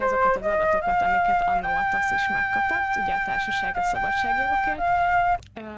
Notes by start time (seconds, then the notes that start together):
0.00 C5
0.41 D#5
0.81 F5
1.62 G5
3.74 F5
3.94 G5
4.77 F5